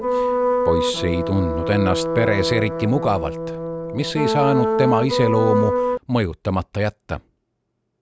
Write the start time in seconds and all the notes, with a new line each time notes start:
0.00 B3
0.93 E3
4.14 A3
5.07 B3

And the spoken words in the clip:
poiss ei tundnud ennast peres eriti mugavalt, mis ei saanud tema iseloomu mõjutamata jätta